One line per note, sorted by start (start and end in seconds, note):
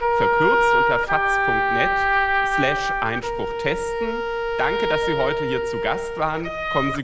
0.00 1.07 A#4
1.07 3.21 G4
3.22 6.43 A#4
6.43 6.97 D#5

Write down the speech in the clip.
verkürzt unter faz.net slash Einspruch testen. Danke, dass Sie heute hier zu Gast waren. Kommen Sie